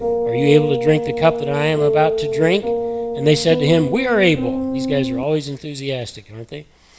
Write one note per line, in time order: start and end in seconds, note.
0.00 1.74 A#3
1.74 2.61 A3
2.62 3.48 A#3
3.48 4.35 B3
4.36 5.23 C4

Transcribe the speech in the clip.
Are you able to drink the cup that I am about to drink? And they said to him, We are able. These guys are always enthusiastic, aren't they?